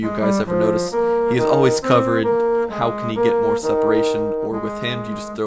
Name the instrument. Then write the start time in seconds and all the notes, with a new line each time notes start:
bassoon
0.02 G#3
0.20 G3
0.46 F3
0.91 A#3
1.36 D#3
1.81 C4
2.22 A#3
2.69 G#3
3.14 A#3
3.62 D#3
4.51 G#3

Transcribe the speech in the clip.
you guys ever notice he is always covered? How can he get more separation? Or with him, do you just throw